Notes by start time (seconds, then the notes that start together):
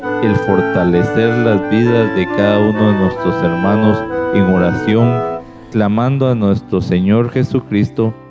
0.00 B3 D4 A4 F#5
0.22 G5
0.42 A3 C#4
0.90 D4 F#5
1.61 G5
1.81 C#4 E4 A5
2.22 D4 F4 D5
2.71 D#4 F#4 C5
2.94 B4
3.14 E4 G5
3.60 A3 C#5
4.06 B3 B4 F#5
4.50 B2 D#4
4.76 A4
4.95 E3 B3 G#4 E5